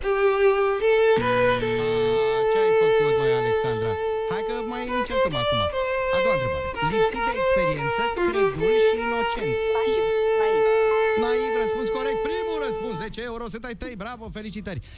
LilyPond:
\new Staff \with { instrumentName = "violin" } { \time 4/4 \tempo 4 = 147 g'2 a'4 b'4 | a'1~ | a'1 | b'8 c''8 d''4 c''2~ |
c''8 ais'8 a'8 ais'8 c''4 ais'4 | f'8 g'8 a'4 ais'4 a'4~ | a'1~ | a'1 | }